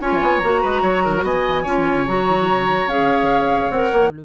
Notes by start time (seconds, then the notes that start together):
0.00 C#4 F4 C#5 G#5
0.21 B3
0.38 A#3 F#4 A#5
0.61 G#3 B4
0.82 F#3 C#5
1.04 A#4
1.23 B3 D#5 G#5
1.62 C#4 F4 C#5
2.06 F#3 F#4 A#5
2.86 C#4 G#4 F5
3.70 C4 A#4 F#5
3.92 A#3